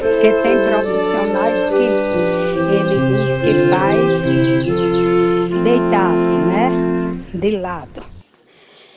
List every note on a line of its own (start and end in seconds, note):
0.00 0.44 A3
0.00 0.85 E4
0.00 1.69 A4
0.00 0.84 C5
0.44 0.85 G3
0.84 1.68 F#3
0.84 2.54 D4
0.84 1.26 D5
1.30 1.70 C5
1.68 2.11 G3
1.68 3.40 G4
1.68 2.54 B4
2.13 2.52 F3
2.52 2.94 E3
2.52 5.48 C4
2.52 4.65 C5
2.95 3.38 C3
3.41 3.83 D3
3.41 3.78 F4
3.78 4.24 E3
3.78 4.20 G4
4.24 4.65 C3
4.24 4.64 E4
4.64 7.19 F3
4.64 5.49 F4
4.64 5.48 A4
5.48 7.17 A3
5.48 7.21 C4
5.48 7.17 F4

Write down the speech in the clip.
Porque tem profissionais que ele diz que faz deitado, né? De lado.